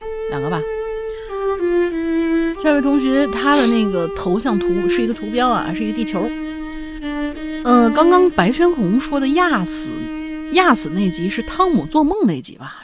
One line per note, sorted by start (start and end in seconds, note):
0.01 1.28 A4
1.29 1.59 G4
1.59 1.91 F4
1.91 2.54 E4
2.54 4.46 G4
4.46 5.10 F4
5.13 7.01 D#4
7.01 7.33 D4
7.35 7.65 D#4
7.65 8.29 D4
8.31 12.13 D#4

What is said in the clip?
两个吧。下位同学，他的那个头像图是一个图标啊，是一个地球。呃，刚刚白轩红说的压死压死那集是汤姆做梦那集吧？